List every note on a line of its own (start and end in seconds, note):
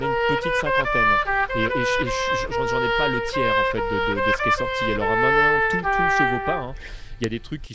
0.00 0.41 A#4
0.41 0.62 B4
0.65 0.84 C5
0.84 1.25 D5
1.25 1.46 G4
1.49 1.69 C5
1.69 2.05 B4
2.05 2.47 C5
2.50 3.32 A#4
3.32 3.74 C5
3.76 4.15 A#4
4.15 4.36 C5
4.38 4.57 D5
4.57 4.99 C5
5.00 5.83 A4
5.83 6.66 G4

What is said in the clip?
ai une petite cinquantaine. Et, j'en ai pas le tiers, en fait, de, ce qui est sorti. Alors, maintenant, tout, tout ne se vaut pas. Hein. Il y a des trucs qui